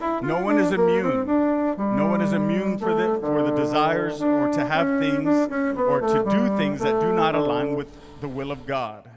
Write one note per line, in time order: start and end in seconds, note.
0.00 0.22 E4
0.22 0.47 F4
0.47 0.72 D4
0.76 1.01 A#3
1.01 1.25 C4
1.25 1.76 D4
1.77 2.79 G3
2.79 3.18 A3
3.21 4.18 D3
4.18 4.70 D4
4.73 5.23 C#4
5.23 5.48 D4
5.49 5.75 C#4
5.75 6.00 B3
6.00 6.24 A3
6.24 6.75 G3
6.79 7.29 A3
7.29 7.81 D3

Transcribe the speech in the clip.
No one is immune. No one is immune for the for the desires or to have things or to do things that do not align with the will of God.